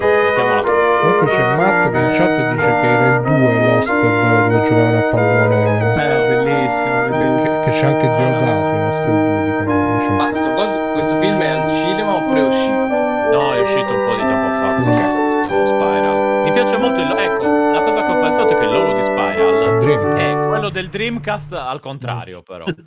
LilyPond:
<<
  \new Staff \with { instrumentName = "trumpet" } { \time 4/4 \tempo 4 = 93 dis''4 d''4 dis''8 f''8 fis''4 | f''4 dis''4 f''4 fis''4 | f''8 fis''16 gis''16 fis''4 f''4 g''4~ | g''2. gis''4 |
g''1~ | g''8. ais''4~ ais''16 a''2 | g''2. fis''4~ | fis''4 e''4.~ e''16 d''4~ d''16 | }
  \new Staff \with { instrumentName = "horn" } { \time 4/4 b'4 ais'2.~ | ais'4. gis'8 ais'2 | b'4 ais'2.~ | ais'1~ |
ais'2. c''4 | d''4. b'8 e''4 d''8 a'8 | b'2~ b'8 a'4. | b'2 a'2 | }
  \new Staff \with { instrumentName = "trombone" } { \time 4/4 gis'8 fis'8 f'4 fis'8 d'8 dis'4 | d'4 dis'4 f'4 dis'4~ | dis'2 d'4 dis'4~ | dis'2. f'4 |
dis'1 | d'4 g'2 fis'4 | d'2 e'4 d'4~ | d'2 cis'4 fis'4 | }
  \new Staff \with { instrumentName = "tuba" } { \time 4/4 gis4 ais8 gis8 fis8 f8 dis4 | ais4 c'4 d'4 dis'4 | gis4 ais2 dis4~ | dis2 dis'4 d'4 |
dis'4 dis4 dis'4 c'4 | b8 a8 g4 c'4 d'4 | g2 c'8 cis'8 d'8 cis'8 | b8 a8 g4 a4 d4 | }
>>